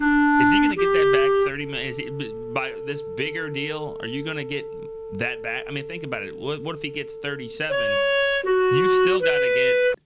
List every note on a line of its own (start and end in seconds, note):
0.00 0.74 D4
0.76 1.50 G4
1.50 7.69 A4
7.69 8.44 C#5
8.44 9.19 F#4
9.19 9.94 B4